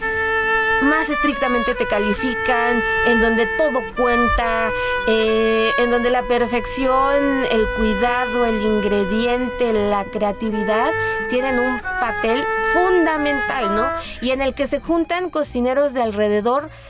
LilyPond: \new Staff \with { instrumentName = "oboe" } { \time 4/4 \tempo 4 = 137 a'2~ a'8 d''8 cis''4 | b'4 a'2.~ | a'4 d''4 b'2 | cis''2 b'2~ |
b'1~ | b'1 | a'2 gis'4 fis'8 gis'8 | a'2 gis'4 e'4 | }